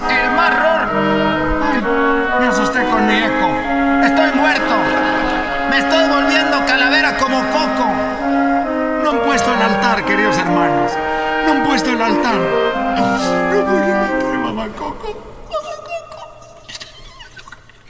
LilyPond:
<<
  \new Staff \with { instrumentName = "flute" } { \time 4/4 \tempo 4 = 132 gis'2 ais'4 b'4 | cis''4 dis''4 fis''4 gis''4 | f''4. fis''8 gis''4. fis''8 | f''1 |
dis''2 f''4 dis''4 | f''4 g''4 gis''4 f''4 | g''2 ais''4 dis''4 | f''4 d''2 c''4 | }
  \new Staff \with { instrumentName = "oboe" } { \time 4/4 dis'2 ais'4. gis'8 | fis'2 b'8 a'8 gis'4~ | gis'1~ | gis'1~ |
gis'1 | cis''2 c''4 ais'4~ | ais'2. c''4~ | c''8 ais'8 gis'4 g'2 | }
  \new Staff \with { instrumentName = "clarinet" } { \time 4/4 b2 dis'2 | cis'4 b8 cis'8 dis'2 | cis'2 dis'2 | cis'1 |
c'2 cis'4 dis'4 | ais'2 dis'4 f'4 | dis'2~ dis'8 f'8 g'4 | c'2~ c'8 b8 dis'4 | }
  \new Staff \with { instrumentName = "bassoon" } { \time 4/4 gis,4 gis4 g4 gis4 | ais4 b4 b,4 c'4 | cis'2 c'2 | cis'2 cis2 |
gis2 cis'4 c'4 | ais8 gis8 g4 c'4 d'4 | dis'2~ dis'8 d'8 c'8 ais8 | gis8 g8 f4 g4 c4 | }
>>